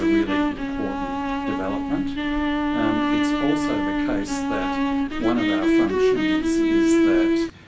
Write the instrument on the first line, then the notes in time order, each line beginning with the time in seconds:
viola
0.00 E4
0.27 D4
0.58 C#4
2.16 D4
4.27 C#4
5.11 D#4
5.22 E4
5.36 D#4
5.61 E4
5.89 F#4
6.15 D#4
6.41 E4